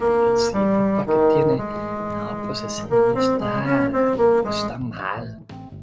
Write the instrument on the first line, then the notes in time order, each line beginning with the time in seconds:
bassoon
0.00 A#3
0.52 G3
1.06 D#3
1.57 G#3
2.90 A#3
3.14 C4
3.39 G#3
3.63 C#4
3.92 C4
4.17 A#3
4.43 G#3